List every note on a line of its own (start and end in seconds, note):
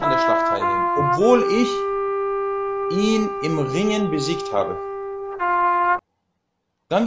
0.00 0.60 E4
0.60 1.20 F4
1.20 5.39 G4
5.39 5.99 F4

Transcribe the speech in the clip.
an der Schlacht teilnehmen, obwohl ich ihn im Ringen besiegt habe. Dann